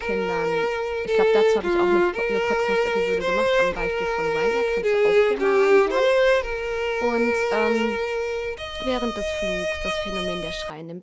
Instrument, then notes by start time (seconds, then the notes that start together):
violin
0.00 A#4
1.06 A4
1.63 F4
2.13 A#4
3.20 C5
3.75 A#4
4.82 G#4
5.39 G4
5.90 C5
6.42 A#4
8.57 D#5